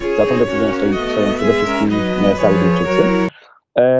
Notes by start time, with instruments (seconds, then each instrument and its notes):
0.00 cello C#4, viola F4, violin G#4 C#5
0.24 cello C4, viola D#4
0.47 cello A#3, viola C#4, violin F#4
0.92 cello A3, viola B3, violin D#5
1.38 cello G#3, violin G#4 E5
1.64 viola C#4, violin A#4
1.87 cello F#3, viola D#4, violin B4 D#5
2.13 viola B3
2.37 cello F3, viola G#4, violin C#5
2.83 cello F#3, viola F#4, violin A#4
3.06 viola E4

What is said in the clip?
za tą decyzją stoi, stoją przede wszystkim Saudyjczycy.